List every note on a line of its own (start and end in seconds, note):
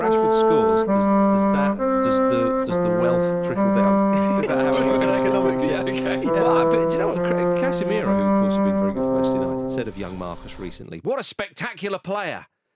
0.00 0.85 A3
0.85 1.75 G3
1.77 2.67 C4
2.68 3.55 F3
3.55 4.44 G3
4.45 6.23 C3
6.23 7.13 E3
7.14 8.03 F3
8.03 8.93 G3
8.93 9.82 C3